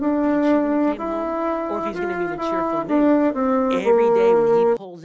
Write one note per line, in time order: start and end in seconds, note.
0.00 0.95 D4
0.98 1.93 E4
1.94 2.37 F4
2.37 2.84 E4
2.88 3.33 D4
3.33 3.81 C4
3.84 4.77 A#3